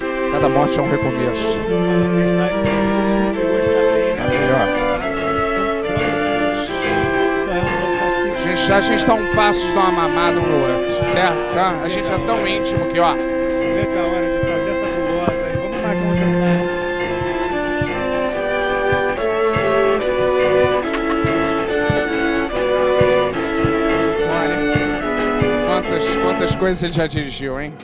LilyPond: <<
  \new Staff \with { instrumentName = "violin" } { \time 4/4 \tempo 4 = 72 c''2 d''2 | c''4 g''8. f''16 e''4 f''4 | g''4 a''4 g''4 a''4~ | a''4 g''2.~ |
g''2. a''4~ | a''2 g''4 e''4 | d''4 e''4 fis''4 d''4 | e''4 fis''4 e''8 d''8 e''4 | }
  \new Staff \with { instrumentName = "violin" } { \time 4/4 g'4 a'2 ais'4 | a'4 d''4 e''4 d''4 | c''1 | d''2 c''2~ |
c''1~ | c''4 d''2 cis''4 | b'4 a'2 b'4 | a'2 gis'4 a'4 | }
  \new Staff \with { instrumentName = "viola" } { \time 4/4 e'2 f'4 e'4~ | e'4 d'4 a'2 | g'4 f'4 c'4 f'4~ | f'2 e'2~ |
e'2. f'4~ | f'2 g'4 a'8 g'8 | fis'4 e'4 d'8 e'8 fis'4 | e'4 d'4 b4 cis'4 | }
  \new Staff \with { instrumentName = "cello" } { \time 4/4 c'4 a4 f4 g4 | a4 b4 cis'4 d'4 | e'4 f'4 e'4 f'8 e'8 | d'8 c'8 ais4 c'2~ |
c'2. f4 | f'8 e'8 d'8 c'8 b4 a4 | b4 cis'4 d'8 cis'8 b4 | cis'4 d'2 a4 | }
>>